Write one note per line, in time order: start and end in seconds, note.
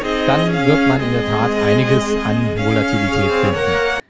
0.00 0.46 C4
0.00 0.48 D#4
0.00 3.04 G#4
0.00 0.52 D#5
0.46 0.95 C#4
0.46 0.99 F5
0.55 0.97 C#4
0.97 2.56 G#3
0.97 2.55 C4
0.97 2.56 D#5
2.56 3.29 C#4
2.56 3.07 C#4
2.56 3.53 F5
3.06 3.55 G#4
3.06 4.00 C#5
3.29 3.53 C4
3.53 4.00 A#3
3.53 4.00 A#4
3.53 4.00 F#5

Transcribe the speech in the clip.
dann wird man in der Tat einiges an Volatilität finden.